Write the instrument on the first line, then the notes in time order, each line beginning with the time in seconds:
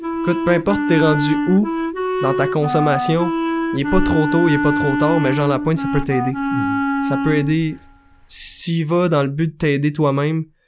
clarinet
0.00 E4
0.64 D4
1.60 E4
1.92 F#4
2.58 B3
3.15 E4
3.81 D4
5.73 C#4
6.06 B3
6.30 C#4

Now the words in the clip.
écoute, peu importe t'es rendu où dans ta consommation, il est pas trop tôt, il est pas trop tard, mais Jean Lapointe ça peut t'aider. Mhm. Ça peut aider s'il va dans le but de t'aider toi-même.